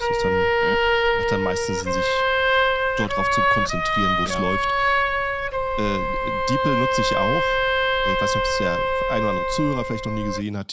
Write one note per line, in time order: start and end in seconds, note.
0.00 1.84 A#4
1.85 3.08 C5
3.08 3.68 C#5
3.68 4.29 D#5
4.29 5.51 C#5
5.52 10.41 C5